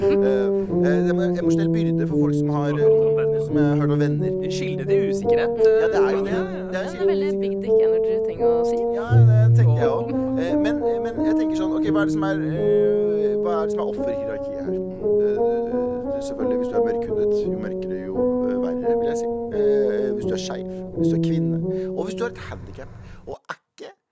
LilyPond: \new Staff \with { instrumentName = "tuba" } { \time 4/4 \tempo 4 = 86 g4 f4 e4 d4 | a4 d4 fis4 g8 ais8 | a8 g8 fis4 g4 a4 | ais4 ais,4 ais8 c'8 d'8 ais8 |
dis'4 dis4 gis2 | cis'4 fis8 gis8 ais8 b8 cis'8 b8 | ais8 gis8 fis4 b4 ais4 | gis4 fis4 e4 fis4 | }